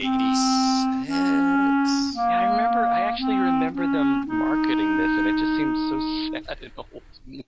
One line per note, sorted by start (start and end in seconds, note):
0.00 1.06 C4
1.06 2.13 C#4
2.13 3.17 A#3
3.17 3.71 C4
3.71 4.25 C#4
4.26 6.40 D#4